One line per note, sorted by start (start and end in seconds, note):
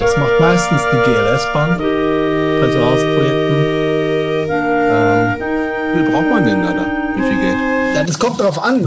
0.00 1.75 A#3
0.00 1.77 A#4
0.00 1.79 D5
0.00 1.78 F5
1.75 4.43 D#3
1.75 4.49 G4
1.75 7.16 A#4
1.75 4.46 D#5
4.47 5.39 A#3
4.47 5.37 D4
4.47 5.37 F5
5.37 8.05 D#4
5.37 6.24 D#4
5.37 7.18 G5
6.24 7.13 D4
7.16 8.05 C4
7.16 8.05 C5
7.16 8.05 G#5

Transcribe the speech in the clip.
Das macht meistens die GLS-Bank bei so Hausprojekten. Ähm, wie viel braucht man denn da? da? Wie viel Geld? Ja, das kommt darauf an.